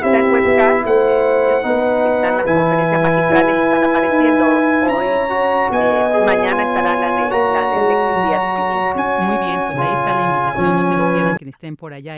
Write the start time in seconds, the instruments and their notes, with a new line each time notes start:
0.00 tuba C4, trombone E4, horn G4, trumpet E5
0.44 tuba B3
0.84 tuba A3, horn C5, trumpet F#5
1.62 tuba B3, trombone D#4, horn B4
2.46 tuba E3, trombone E4, trumpet G#5
3.29 tuba E4
4.08 tuba D#4
4.87 tuba C#4, horn C#5, trumpet A#5
5.29 trombone F#4
5.70 tuba B3, horn D#5, trumpet G#5
6.13 trombone G#4
6.50 trombone F4, horn C#5
7.30 tuba A#3, trombone F#4, trumpet A#5
7.74 tuba G#3
8.14 tuba F#3
8.95 tuba C#4, trumpet G#5
9.73 tuba C#3, trombone F4
10.55 tuba F3, trombone C#4
10.96 horn B4